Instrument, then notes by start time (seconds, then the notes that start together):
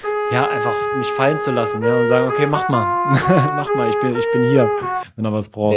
trombone
0.03 G#4
1.81 A#4
2.28 G#4
2.53 F#4
2.72 F4
3.21 F#4
3.66 G#4
4.14 A#4
4.57 G#4
4.81 F#4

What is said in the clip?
ja, einfach mich fallen zu lassen, ja, und sagen, okay, macht mal, macht mal, ich bin, ich bin hier, wenn er was braucht.